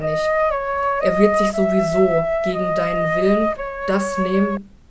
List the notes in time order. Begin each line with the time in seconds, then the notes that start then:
0.00 D#5
0.50 C#5
1.00 D#5
1.52 E5
2.53 D#5
3.56 C#5